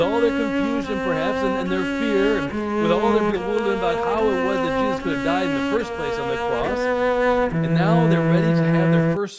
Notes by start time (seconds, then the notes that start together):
0.01 C#4
0.84 C4
1.66 C#4
2.51 G#3
3.35 A#3
4.18 C4
5.00 C#4
5.80 A#3
6.67 B3
7.51 E3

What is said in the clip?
all their confusion, perhaps, and, and their fear, and with all their bewilderment about how it was that Jesus could have died in the first place on the cross. And now they're ready to have their first